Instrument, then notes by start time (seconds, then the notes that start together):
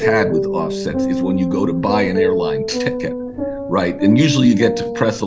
tuba
0.00 A3
0.29 G3
0.93 C4
1.86 B3
2.13 A3
2.72 B3
3.37 C#4
3.98 D4
4.59 A#3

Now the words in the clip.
had with offsets is when you go to buy an airline ticket right? And usually you get to press a